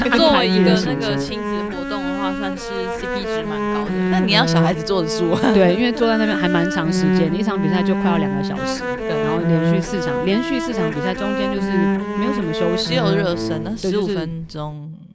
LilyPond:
\new Staff \with { instrumentName = "cello" } { \time 4/4 \tempo 4 = 140 cis'4 fis4 cis4 gis4 | cis'2 ais4 b8 a8 | gis4 fis4 e4 a4~ | a2 d'2 |
fis4 g2. | c'8 b8 a4 e4 b4 | e'4 a8 b8 c'4 g4 | gis4 a4 e4 a,4 | }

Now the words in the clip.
作为一个那个亲子活动的话，算是 CP 值蛮高的。那你要小孩子坐着住，对，因为坐在那边还蛮长时间，一场比赛就快要两个小时。对，然后连续四场，连续四场比赛中间就是。没有什么休息，只有热身，那十五分钟